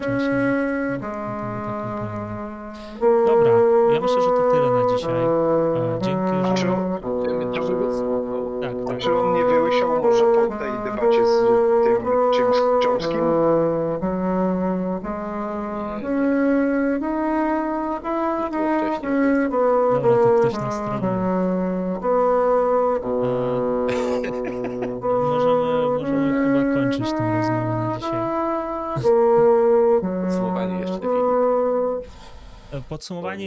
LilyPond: \new Staff \with { instrumentName = "bassoon" } { \time 4/4 \tempo 4 = 60 cis'4 gis2 ais4 | b4 e4 fis4 b,4~ | b,4 b4 ais8 gis8 ais4 | b4 e4 fis4 gis4 |
cis'4 dis'4 e'8 dis'8 cis'8 b8 | ais8 gis8 fis4 b4 b,4~ | b,4 b4 cis'4 dis'4 | e'4 ais4 fis4 b4 | }